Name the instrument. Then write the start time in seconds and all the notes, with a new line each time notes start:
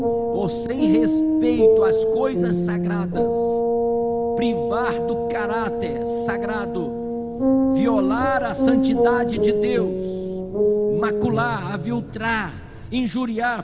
tuba
0.00 A#3
0.78 D#4
1.57 A3
2.33 F3
3.15 A#3
7.39 C4
8.19 C#4
8.57 C4
8.94 A#3
9.36 G#3
9.74 F#3
10.53 G#3
11.29 C#3